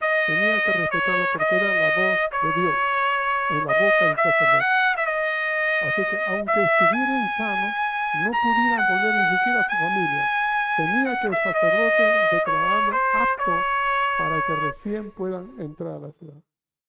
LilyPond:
\new Staff \with { instrumentName = "trumpet" } { \time 4/4 \tempo 4 = 130 dis''2 cis''4 dis''4~ | dis''4 cis''2. | dis''4 e''4 fis''8. e''16 dis''4~ | dis''2 e''4 gis''4~ |
gis''2 ais''4 fis''4~ | fis''4 gis''2. | fis''8 e''8 dis''2 cis''4 | c''4 cis''2. | }